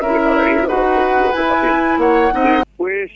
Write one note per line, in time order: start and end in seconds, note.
0.00 0.66 C#4
0.00 0.68 E4
0.00 0.67 A#4
0.00 0.66 E5
0.67 1.33 D#4
0.67 1.32 F#4
0.67 1.99 B4
0.67 1.32 F#5
1.32 2.30 E4
1.32 1.97 E4
1.32 1.98 G#5
1.97 2.30 A#3
1.97 2.33 C#5
1.97 2.63 F#5
2.30 2.63 C4
2.30 2.63 D#4
2.30 2.63 D#5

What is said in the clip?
porque estaba herido, el otro siguió combatiendo. Después,